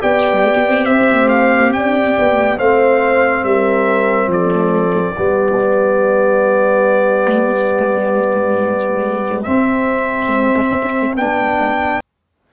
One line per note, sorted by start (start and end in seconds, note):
0.00 0.88 B3
0.00 2.57 G4
0.00 0.86 D5
0.00 0.85 G5
0.85 2.17 C4
0.85 1.71 C5
0.85 1.27 E5
1.28 1.71 F5
1.72 2.58 D5
1.72 2.58 G5
2.18 2.59 B3
2.58 3.43 A3
2.58 5.15 C4
2.58 3.43 C5
2.58 3.44 F5
3.43 4.27 G3
3.43 4.31 A#4
3.43 4.30 E5
4.27 5.12 F3
4.27 5.14 A4
4.27 9.43 D5
5.14 9.46 G3
5.14 9.44 B3
5.14 12.00 G4
9.43 11.16 C4
9.43 11.15 C4
9.43 11.14 E5
11.15 12.01 B3
11.15 12.01 D4
11.15 12.01 G5